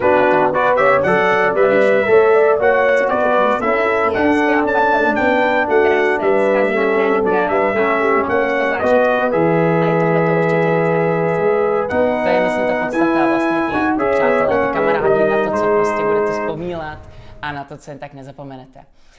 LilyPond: <<
  \new Staff \with { instrumentName = "trumpet" } { \time 4/4 \tempo 4 = 116 b'4 d''8 e''8 fis''4 e''4~ | e''4 fis''4 d''4 e''4 | fis''4 a''4 g''4 fis''4 | e''2 d''8 e''4. |
fis''4 dis''4 e''2~ | e''2. fis''4~ | fis''4 gis''2 e''4 | fis''8 e''8 dis''4 c''2 | }
  \new Staff \with { instrumentName = "horn" } { \time 4/4 fis'4 b'8 cis''8 d''2 | cis''8 d''8 cis''4 b'4 a'4~ | a'2 b'4 fis'4 | b'4 a'4. b'8 a'8 g'8 |
cis''4 b'2.~ | b'1~ | b'2. cis''4~ | cis''8 b'8 ais'4 gis'2 | }
  \new Staff \with { instrumentName = "trombone" } { \time 4/4 d'4 fis'8 g'8 a'4 b'4 | a'4 fis'2 e'4 | d'1~ | d'4 cis'4 d'4 cis'4~ |
cis'4 fis'4 gis'2~ | gis'2. dis'4~ | dis'4 e'4. fis'8 gis'4 | cis'4 dis'2. | }
  \new Staff \with { instrumentName = "tuba" } { \time 4/4 b2 fis4 g4 | a4 ais4 b4 cis'4 | d'4 cis'4 b4 a4 | g2 fis8 g8 a4 |
ais4 b4 e2~ | e2 gis4 b4~ | b4 e'4. dis'8 cis'8 b8 | ais8 gis8 g4 gis2 | }
>>